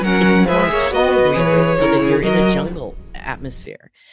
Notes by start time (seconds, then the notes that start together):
0.00 F#3 C#4 A#4 F#5
0.46 G#3 G#4 B4 E5
0.71 A#3 C#5
0.90 B3 F#4 D#5
1.12 B4
1.33 E3 G#4 C#5
1.80 C#3 E4 A#4
2.01 G#4
2.21 F#3 F#4 A#4 D#5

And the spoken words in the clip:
it's more tall greenery so that you're in a jungle atmosphere.